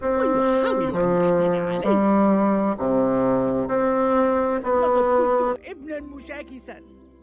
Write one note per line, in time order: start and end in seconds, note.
0.01 0.92 C4
0.92 1.83 F3
1.83 2.75 G3
2.77 3.68 C3
3.68 4.60 C4
4.63 5.56 B3